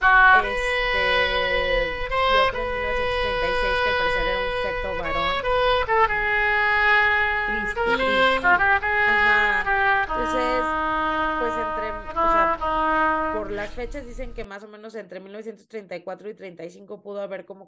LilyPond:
\new Staff \with { instrumentName = "oboe" } { \time 4/4 \tempo 4 = 143 fis'4 b'2.~ | b'4 c''4 b'2~ | b'1 | cis''4 b'4 a'8 gis'4.~ |
gis'2~ gis'8 ais'8 c''4 | f'8 g'8 gis'2 g'4 | dis'1~ | dis'4 e'4 dis'2 | }